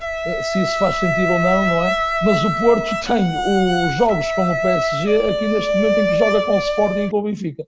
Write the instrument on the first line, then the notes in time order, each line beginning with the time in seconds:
violin
0.00 E5
3.06 F#5
4.09 E5
5.07 D5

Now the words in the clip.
eh, se isso faz sentido ou não, não é? Mas o Porto tem os jogos com o PSG aqui neste momento em que joga com o Sporting e com o Benfica.